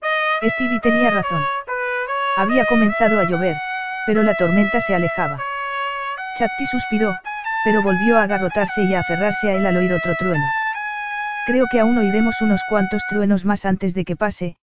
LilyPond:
\new Staff \with { instrumentName = "trumpet" } { \time 4/4 \tempo 4 = 145 dis''4 e''4 dis''4 cis''4 | b'4 cis''4 dis''4 e''4 | fis''2 e''2~ | e''4 cis''2 fis''4~ |
fis''4. gis''8 a''4 gis''4 | fis''8 gis''16 a''16 fis''2 e''4~ | e''4 a''4 gis''2 | fis''1 | }